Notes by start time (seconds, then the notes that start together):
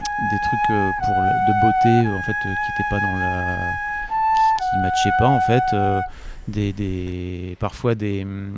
0.00 G#5
0.99 F#5
2.03 G#5
4.08 A5
4.58 F#5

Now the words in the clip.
des trucs pour de beauté en fait qui n'étaient pas dans la qui, qui matchaient pas en fait, des, des parfois des